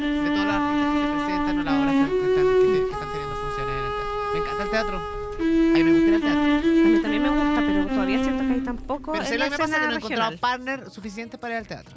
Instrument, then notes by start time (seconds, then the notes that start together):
viola
0.00 D4
1.66 C#4
2.07 F#4
2.92 G#4
5.39 E4
6.21 D4
6.62 E4
7.05 D4
7.87 C4